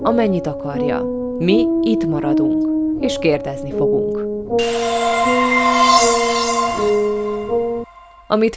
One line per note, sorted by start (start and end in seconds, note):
0.00 0.73 C#4
0.73 1.47 B3
1.47 2.20 E4
2.20 2.95 D#4
2.99 3.71 C#4
3.71 4.45 G#3
4.49 5.24 A#3
5.24 5.98 B3
5.98 6.73 A#3
6.76 7.48 G#3
7.48 7.84 A#3